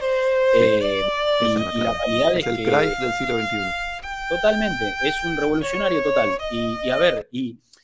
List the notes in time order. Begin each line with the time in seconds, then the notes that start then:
0.00 C5
0.80 D5
1.56 D#5
2.41 F5
4.02 G5
5.61 C#5
6.39 D#5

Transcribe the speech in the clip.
Sí. eh, y, la y la realidad es, Es el que... Cruyff del siglo XXI. totalmente. Es un revolucionario total. Y, a ver, y